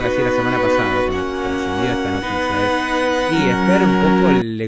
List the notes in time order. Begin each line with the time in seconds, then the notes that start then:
0.00 B3 D#4 F#4 B4
1.11 A#3 C#4 F#5
2.22 B3 D#4 B4
3.32 F#3 C#4 A#4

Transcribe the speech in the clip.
que hacía la semana pasada, cuando trascendió esta noticia, es, y Esper un poco le,